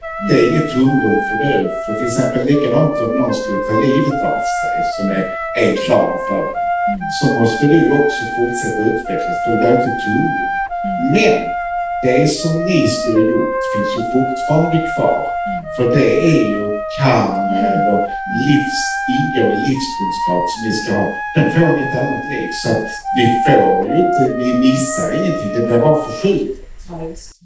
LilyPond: \new Staff \with { instrumentName = "flute" } { \time 4/4 \tempo 4 = 73 e''4 g''4 e''4 d''4 | c''4 f''4 e''4 c''4 | f''8 g''2~ g''8 f''4 | g''4 f''2 dis''4 |
c''4 f''2 dis''4~ | dis''4 f''4 g''2 | ais''4 gis''2. | g''4 f''8 dis''2~ dis''8 | }